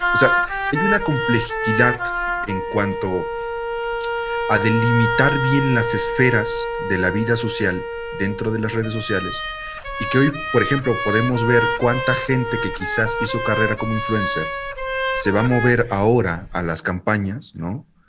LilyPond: \new Staff \with { instrumentName = "oboe" } { \time 4/4 \tempo 4 = 122 f'4 g'8 a'8 ais'4 a'4 | f'4 ais'2.~ | ais'1~ | ais'1~ |
ais'2 dis''2 | cis''4 dis''4 cis''4 ais'4 | c''4 ais'4 gis'8 ais'8 c''4 | cis''2 c''4 ais'8 gis'8 | }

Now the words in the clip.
O sea, hay una complejidad en cuanto a delimitar bien las esferas de la vida social dentro de las redes sociales y que hoy, por ejemplo, podemos ver cuánta gente que quizás hizo carrera como influencer se va a mover ahora a las campañas, ¿no?